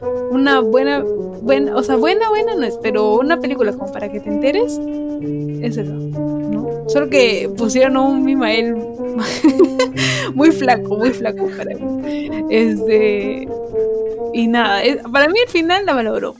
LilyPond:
\new Staff \with { instrumentName = "tuba" } { \time 4/4 \tempo 4 = 127 b4 a4 gis8 fis8 gis4 | a4 ais4 b2 | cis'4 d'2 d4~ | d4 d'4 ais8 a8 g4 |
c'8 d'8 dis'4 ais4 b4 | c'4 c4 g2~ | g4 c'8 d'8 dis'4 a8 b8 | c'8 ais8 a4 ais2 | }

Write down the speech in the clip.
una buena, buena, o sea, buena, buena no es, pero una película como para que te enteres, es eso, ¿no? Solo que pusieron a un Ismael muy flaco, muy flaco para mí. Este, y nada, para mí el final la valoró,